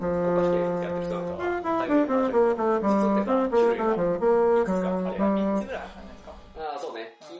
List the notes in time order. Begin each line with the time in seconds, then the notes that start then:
0.00 F3
1.37 F4
1.63 E4
1.87 D4
2.07 C4
2.32 A#3
2.56 A3
2.81 G3
3.25 C4
3.51 A#3
3.77 A3
3.95 F3
4.20 A#3
4.66 F#3
5.17 G3